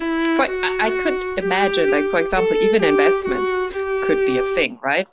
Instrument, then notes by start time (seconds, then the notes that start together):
violin
0.00 E4
0.46 F#4
1.40 G4
2.35 A4
2.79 G4
3.24 F#4
3.73 G4